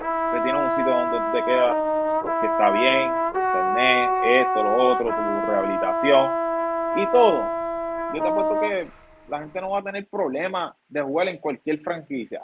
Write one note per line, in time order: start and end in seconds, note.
0.00 1.67 E4
1.67 2.24 D#4
2.26 3.34 E4
3.34 5.04 F#4
5.07 8.18 E4
8.18 8.74 D#4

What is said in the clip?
te tienes un sitio donde tú te quedas que está bien, internet, esto, lo otro, tu rehabilitación y todo. Yo te apuesto que la gente no va a tener problema de jugar en cualquier franquicia.